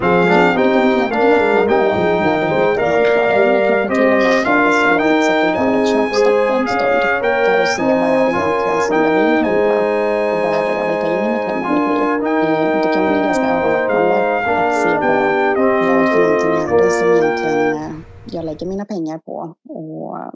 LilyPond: <<
  \new Staff \with { instrumentName = "trumpet" } { \time 4/4 \tempo 4 = 108 f''4 g''4 f''4 g''4~ | g''4 f''2 dis''4 | f''4 g''4 gis''2 | f''4 g''4 gis''2 |
g''4 gis''2.~ | gis''2 g''2~ | g''4 f''2 g''4 | dis''2 d''4 g''4 | }
  \new Staff \with { instrumentName = "horn" } { \time 4/4 gis'4 g'4 ais'4. gis'8 | ais'8 c''8 d''2 c''4 | ais'2 gis'4 c''4 | cis''2 c''4 ais'4~ |
ais'4 c''2.~ | c''4 ais'2. | c''2 ais'8 gis'8 g'4~ | g'4 f'2. | }
  \new Staff \with { instrumentName = "trombone" } { \time 4/4 c'8 d'8 dis'4 d'4 dis'4~ | dis'4 ais'2 g'4 | f'4 dis'2 gis'4~ | gis'4 ais'4 dis'4 f'4 |
dis'1~ | dis'4 f'4 dis'2~ | dis'2 d'2 | c'2 ais2 | }
  \new Staff \with { instrumentName = "tuba" } { \time 4/4 f4 c'4 ais8 gis8 g8 f8 | dis8 gis8 ais4 g4 c'4 | d'4 dis'4 c'4 gis4 | cis'4 ais4 c'4 cis'4 |
dis'4 gis2.~ | gis4 d'4 dis'4. d'8 | c'8 ais8 gis4 ais4 b4 | c'4 a4 ais2 | }
>>